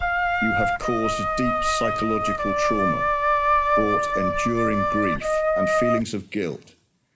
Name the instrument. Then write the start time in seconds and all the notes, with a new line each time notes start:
flute
0.00 F5
0.80 D#5
2.37 D5
5.20 D#5